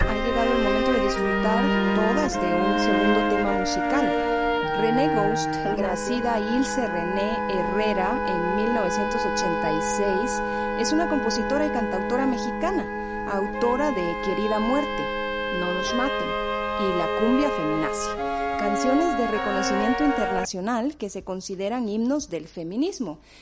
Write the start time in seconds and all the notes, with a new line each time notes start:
0.00 C4 G4 C5 D#5
1.13 G3 A#4
1.73 F4
2.29 G#3 D#4 C5 F5
3.46 A#3 D4 A#4
4.60 D#3 D#4 G5
5.77 G#3 B4 G#5
13.53 C5
15.86 G#4 D#5
18.17 C#4 C#5 F5
19.32 C4 A#4 F#5
19.89 A#3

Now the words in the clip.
Ha llegado el momento de disfrutar todas de un segundo tema musical. René Ghost, nacida Ilse René Herrera en 1986, es una compositora y cantautora mexicana, autora de Querida Muerte, No nos maten y La cumbia feminazi, canciones de reconocimiento internacional que se consideran himnos del feminismo.